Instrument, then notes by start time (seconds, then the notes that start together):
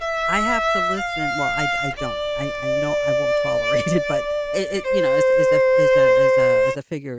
violin
0.00 E5
0.96 F5
1.96 D5
4.83 C5